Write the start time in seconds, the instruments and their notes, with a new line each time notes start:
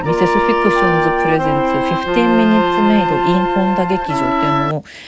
0.00 bassoon A#3, clarinet F4, oboe D5, flute A#5
0.73 flute G5
1.36 bassoon C4, clarinet E4, oboe C5
2.04 bassoon F3, clarinet F4, flute A5
3.40 bassoon F4
4.05 bassoon C#4, clarinet E4, oboe E5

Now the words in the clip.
ミセスフィクションズプレゼンツ15 minutes made in 本田劇場っていうのを